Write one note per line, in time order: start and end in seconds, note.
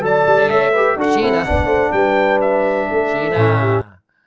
0.00 0.25 F#3
0.00 0.71 A4
0.00 0.52 D5
0.00 0.49 A5
0.26 0.48 G3
0.48 0.96 A3
0.48 0.72 C#5
0.48 0.96 E5
0.72 0.98 G4
0.72 0.96 B4
0.96 1.19 D4
0.96 1.22 F#4
0.96 1.45 A4
0.96 1.92 F#5
1.21 1.45 C4
1.21 1.44 E4
1.44 1.65 B3
1.44 3.34 D4
1.44 1.66 D5
1.65 1.89 A3
1.65 1.90 C5
1.92 2.87 G3
1.92 2.89 B4
1.92 2.39 G5
2.40 3.82 E5
2.90 3.35 A3
2.90 3.60 A4
3.35 3.82 A2
3.35 3.82 C#4
3.60 3.82 G4